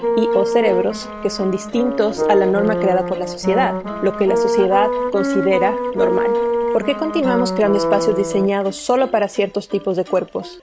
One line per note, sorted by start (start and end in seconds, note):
0.00 0.85 A#3
0.88 1.72 G#3
1.72 2.14 C#3
2.15 2.53 D#3
2.53 3.38 F3
3.42 3.83 F#3
3.83 4.25 G#3
4.26 4.68 A#3
4.68 5.10 B3
5.12 5.50 C#4
5.50 5.92 B3
5.95 6.80 A#3
6.80 7.22 G#3
7.23 7.62 F#3
7.62 8.47 E3